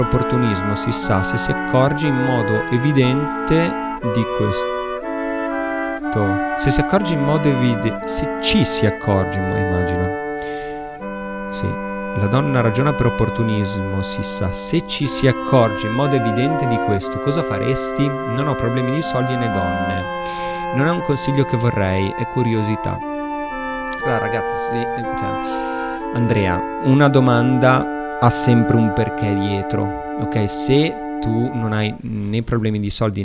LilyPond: <<
  \new Staff \with { instrumentName = "flute" } { \time 4/4 \tempo 4 = 60 a'2 b'4 a'4 | d''4 e''4 fis''4 e''4~ | e''4 fis''2 g''4~ | g''1 |
f''4 e''2 f''4 | gis''4 a''2. | g''2 a''4 fis''4~ | fis''1 | }
  \new Staff \with { instrumentName = "oboe" } { \time 4/4 e'4 fis'4 gis'4 e'4 | b'4 a'8 g'8 fis'4 b'4 | a'2. b'4~ | b'2. c''4~ |
c''8 ais'8 c''2.~ | c''2. d''4~ | d''4 c''8 ais'8 a'2~ | a'1 | }
  \new Staff \with { instrumentName = "clarinet" } { \time 4/4 cis'4. d'4 e'8 cis'4 | fis'4 e'4 d'2 | cis'4 d'2.~ | d'2. e'4 |
f'4 g'2 c'4 | f'1~ | f'4 e'2 d'4~ | d'1 | }
  \new Staff \with { instrumentName = "bassoon" } { \time 4/4 a8 gis8 fis4 e4 a4 | b4 cis'4 d'4 g4 | a4 d2 g4~ | g2. c'4 |
cis'4 c'2 gis8 g8 | f2 f'8 e'8 d'8 c'8 | ais4 c'4 cis'4 d'4~ | d'1 | }
>>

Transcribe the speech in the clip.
opportunismo, si sa, se si accorge in modo evidente di questo. Se si accorge in modo evidente, se ci si accorge, immagino. Sì, la donna ragiona per opportunismo, si sa. Se ci si accorge in modo evidente di questo, cosa faresti? Non ho problemi di soldi né donne. Non è un consiglio che vorrei, è curiosità. Allora ragazzi, sì, eh, cioè, Andrea, una domanda ha sempre un perché dietro, ok? Se tu non hai né problemi di soldi